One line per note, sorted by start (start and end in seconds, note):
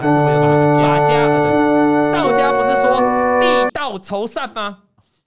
0.00 1.48 D3
0.00 2.22 D4
0.00 2.22 A4
0.00 2.97 F#5
1.49 2.23 D4
2.22 2.96 A#3
2.22 3.69 F#4
2.22 2.95 C#5
2.95 3.69 B3
2.95 3.69 B4
2.95 3.69 D5